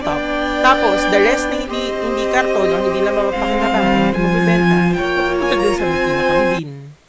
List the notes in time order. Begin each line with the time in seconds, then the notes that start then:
0.00 D4 D5 G5
0.06 B3
1.67 C4 G4 C5 D#5
3.31 G#3 C4 F5
3.72 G3
4.14 F3 F4 G#5
4.93 C#5 G5
5.00 A#3
5.41 G#5
5.58 A#5
5.77 C4 C5 G#5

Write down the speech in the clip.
top, tapos, the rest na hindi hindi karton or hindi lang mapapakinabangan, hindi mabibenta, mapupunta dun sa may pinakang bin.